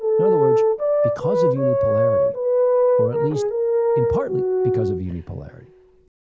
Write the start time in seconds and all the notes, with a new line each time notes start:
0.00 A4
0.78 D5
1.20 B4
1.55 C#5
2.33 B4
3.12 A#4
3.32 G#4
3.50 A#4
4.26 F#4